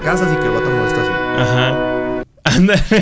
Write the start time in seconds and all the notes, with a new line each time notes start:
0.00 D#3 F#4 B4
1.12 B2 D#4